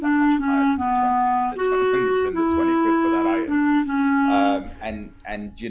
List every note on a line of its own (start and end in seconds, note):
0.00 0.38 D4
0.38 0.77 C#4
0.77 1.53 B3
1.55 2.32 F#4
2.32 3.46 E4
3.46 3.84 D4
3.84 4.61 C#4